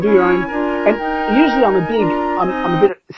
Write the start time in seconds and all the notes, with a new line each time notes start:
0.00 C#4 E4 C#5 G#5
0.47 D4 F4 A#4
0.98 D#4 G5
1.71 G#5
1.94 D4 F4 A#5
2.40 C4 D#4 D#5 G#5
2.65 G5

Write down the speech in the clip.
do your own. And usually, I'm a big, I'm I'm a bit